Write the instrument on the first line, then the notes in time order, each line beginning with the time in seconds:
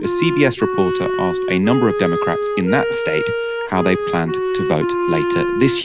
clarinet
0.00 F4
0.56 F#4
1.61 G#4
2.64 A#4
3.72 G#4
4.24 F#4
4.78 F4